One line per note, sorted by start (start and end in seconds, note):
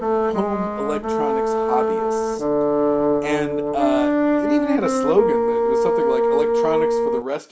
0.00 0.32 A3
0.32 1.01 G#3
1.02 2.38 A3
2.38 3.76 D3
3.76 4.80 D4
4.80 5.14 C4
5.16 7.22 A#3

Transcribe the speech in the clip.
home electronics hobbyists, and uh, it even had a slogan that was something like "Electronics for the rest